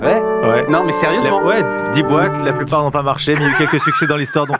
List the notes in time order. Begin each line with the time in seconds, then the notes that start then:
0.00 F#3 A3 A4 D5
0.68 D4 C5
1.36 G3 A#4
1.70 G4
2.02 D3 A4
2.35 F#4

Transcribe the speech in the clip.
Ouais Ouais. Non mais La- sérieusement ouais, 10 boîtes. La plupart n'ont pas marché, mais il y a eu quelques succès dans l'histoire, donc